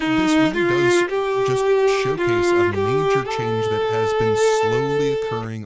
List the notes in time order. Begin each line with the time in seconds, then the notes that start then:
0.00 D#4
0.54 F4
1.09 G4
2.17 F4
2.74 G4
3.25 A4